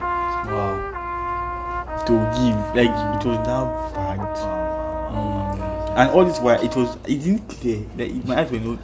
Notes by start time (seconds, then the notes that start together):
0.00 F4
0.47 G4
0.93 F4
1.86 D#4
2.82 D4
3.26 D#4
3.93 D4
4.21 D#4
5.12 D4
5.58 D#4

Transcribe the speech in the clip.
Wow. to give. Like it was that bad. Wow, wow, wow. Mm. And all this while it was it didn't clear that it, my eyes were not